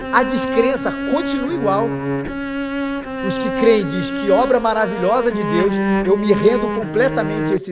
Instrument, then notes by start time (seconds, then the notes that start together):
cello
0.00 C4
0.75 C#4
1.48 C#3
2.27 C#4
3.03 C4
3.79 C#4
4.55 A#3
5.30 G#3
5.67 G3
6.06 G#3
6.82 D#3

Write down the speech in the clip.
A descrença continua igual. Os que creem diz que obra maravilhosa de Deus, eu me rendo completamente a esse